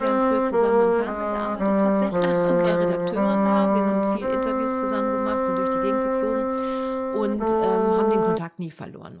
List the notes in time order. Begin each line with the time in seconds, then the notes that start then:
0.00 C4
0.52 A#3
1.05 G#3
1.58 G3
2.11 F3
3.14 G3
4.20 C4
7.39 A3